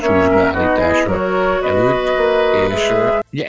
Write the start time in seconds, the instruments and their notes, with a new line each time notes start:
0.00 bassoon A#3, clarinet C#4, oboe C#5, flute E5
0.30 oboe A#4
0.53 bassoon B3, clarinet D#4, oboe F#4, flute D#5
0.78 clarinet E4, oboe G#4
1.06 bassoon F#3, clarinet F#4, oboe A#4, flute C#5
1.61 bassoon B3, oboe B4, flute D#5
2.17 bassoon A#3
2.69 bassoon G#3, clarinet G#4, flute E5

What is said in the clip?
csúcsbeállítása előtt, és ugye